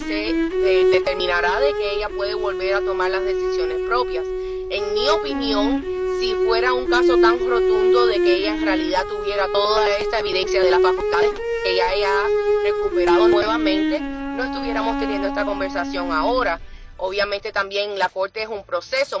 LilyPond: \new Staff \with { instrumentName = "viola" } { \time 4/4 \tempo 4 = 116 dis'8 e'8 fis'4 gis'2 | fis'1~ | fis'4~ fis'16 gis'4 cis'4 fis'8.~ | fis'4~ fis'16 f'4 fis'4. f'16~ |
f'16 dis'4 gis'2~ gis'8.~ | gis'16 fis'4 gis'8. ais'4 gis'4~ | gis'4 f'4 dis'4 cis'4~ | cis'1 | }